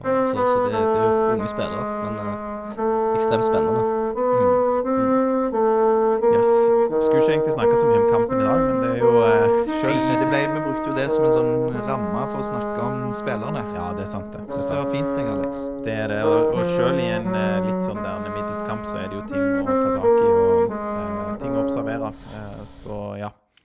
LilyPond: \new Staff \with { instrumentName = "bassoon" } { \time 4/4 \tempo 4 = 87 c'8 b8 a4 gis2 | a2 b4 c'4 | a4 ais4 dis4 ais4 | c'4 ais4 dis'2 |
dis4 gis2.~ | gis4 cis2~ cis8 dis8 | f4 fis4 gis2 | cis'8 c'8 ais4 gis4 cis4 | }